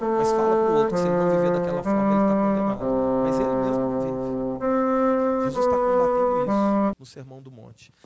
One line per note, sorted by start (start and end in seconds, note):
0.00 0.90 A3
0.90 1.83 F3
1.83 2.76 G3
2.79 4.59 C3
4.59 5.51 C4
5.53 6.46 B3
6.46 6.92 G3